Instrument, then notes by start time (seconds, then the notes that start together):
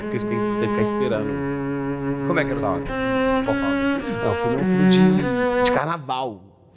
cello
0.00 G#3
1.12 C#3
2.88 C4
3.44 C#4
4.00 A#3
4.60 F#3
5.22 B3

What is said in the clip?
Porque você tem que ficar esperando. E como é que era o filme? O filme? Você pode falar do filme? Não, o filme é um filme de, de carnaval.